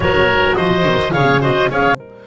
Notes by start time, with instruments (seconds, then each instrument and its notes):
0.00 double bass F#3, clarinet F#4 C#5, oboe A#4
0.55 double bass F3, oboe C5, clarinet D#5
0.84 double bass D#3
1.12 double bass C#3, clarinet G#4 F5, oboe C#5
1.41 clarinet F#4 D#5, oboe C5
1.69 double bass C#4, clarinet G#4 F5, oboe C#5